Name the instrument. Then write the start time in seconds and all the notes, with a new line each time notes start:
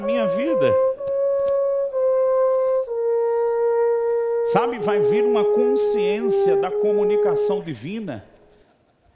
horn
0.00 C#5
0.47 C5
0.97 C#5
1.92 C5
2.87 A#4
4.77 G#4
6.19 G4
6.67 G#4